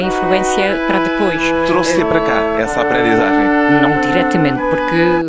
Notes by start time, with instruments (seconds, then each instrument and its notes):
0.00 bassoon D#4, clarinet F#4, oboe B4, flute F#5
0.65 bassoon E4, clarinet E4, flute G#5
1.33 bassoon E3
1.94 bassoon A3, oboe C#5, flute E5
2.62 bassoon D3, clarinet D4, oboe A4, flute F#5
3.26 bassoon D4
3.93 bassoon C4
4.55 bassoon B3, oboe B4, flute G#5